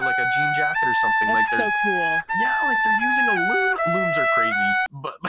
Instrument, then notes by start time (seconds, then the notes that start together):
trumpet
0.00 F#5
0.74 A5
1.47 G#5
2.28 A5
3.00 G#5
3.36 F#5
3.77 E5
4.51 F#5